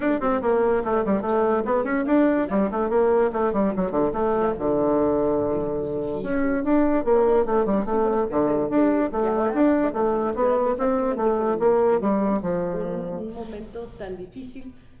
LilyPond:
\new Staff \with { instrumentName = "bassoon" } { \time 4/4 \tempo 4 = 145 d'8 c'8 ais4 a8 g8 a4 | b8 cis'8 d'4 g8 a8 ais4 | a8 g8 fis8 d8 a4 d4~ | d2. cis'4 |
d'4 ais4 a8 g8 a4 | d4 d'4 a4 d'4 | a4 b4 c'4 a4 | ais4 g4 f2 | }